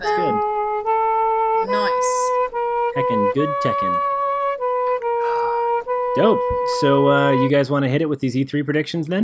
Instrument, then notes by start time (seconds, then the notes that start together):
saxophone
0.02 G#4
0.83 A4
1.66 B4
2.52 A#4
2.92 B4
3.35 C#5
4.58 B4
4.99 A#4
5.85 B4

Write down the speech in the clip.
That's good. Nice. Heckin' good Tekken. Dope. So uh, you guys want to hit it with these E3 predictions then?